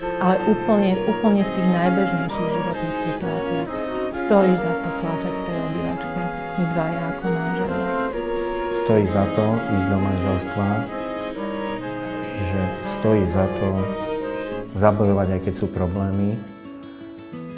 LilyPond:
<<
  \new Staff \with { instrumentName = "clarinet" } { \time 4/4 \tempo 4 = 131 c''2 cis''4 dis''4 | f''4 dis''8 cis''8 c''4 cis''4 | dis''4 f''2 dis''4~ | dis''4 f''2~ f''8. fis''16~ |
fis''8. f''4 cis''2 dis''16~ | dis''8. f''4 dis''4 f''4 dis''16~ | dis''8. cis''4 c''2~ c''16~ | c''4 d''4 dis''4 c''4 | }
  \new Staff \with { instrumentName = "flute" } { \time 4/4 a'2 ais'4 gis'4~ | gis'4 ais'4 gis'4 fis'8 f'8 | dis'4 gis'4 ais'2 | gis'2.~ gis'8. ais'16~ |
ais'8. c''4 ais'2 gis'16~ | gis'1~ | gis'8. ais'4 gis'2~ gis'16~ | gis'2 ais'4. gis'8 | }
  \new Staff \with { instrumentName = "viola" } { \time 4/4 f'2. dis'4 | cis'8 c'8 ais4 dis'4 cis'4 | gis'8 fis'8 f'8 dis'8 cis'2 | c'4 cis'2.~ |
cis'8. c'4 f'2 dis'16~ | dis'8. cis'4 c'4 cis'4 dis'16~ | dis'1~ | dis'4 f'4 dis'2 | }
  \new Staff \with { instrumentName = "bassoon" } { \time 4/4 f2 ais4 c'4 | cis'4 g4 gis4 ais4 | c'4 cis'8 c'8 ais8 gis8 fis4 | gis4 cis2 cis'8. ais16~ |
ais8. a4 ais2 c'16~ | c'8. cis'4 gis4 cis'4 c'16~ | c'8. g4 gis2~ gis16 | g4 f4 g8 dis8 gis4 | }
>>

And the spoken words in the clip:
ale úplne, úplne v tých najbežnejších životných situáciách stojí za to kláčať v tej obývačke, my dvaja ako manželia. Stojí za to ísť do manželstva, že stojí za to zabojovať, aj keď sú problémy,